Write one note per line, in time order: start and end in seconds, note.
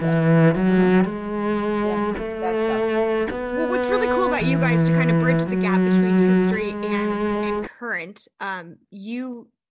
0.00 0.55 E3
0.55 1.04 F#3
1.04 2.13 G#3
2.18 3.27 A3
3.30 4.39 B3
4.40 5.46 E3
5.46 6.54 F#3
6.54 7.63 G#3